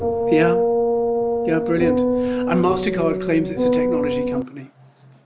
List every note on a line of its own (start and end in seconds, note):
0.00 1.76 A#3
1.78 2.67 B3
2.68 3.56 F#3
3.56 4.42 B3